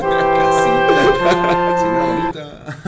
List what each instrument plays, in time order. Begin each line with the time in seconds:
0.00 bassoon E3, clarinet G4, oboe C5, flute G5
1.17 bassoon F3, clarinet F4, flute A5
1.76 clarinet E4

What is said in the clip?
Casita. Señora bonita.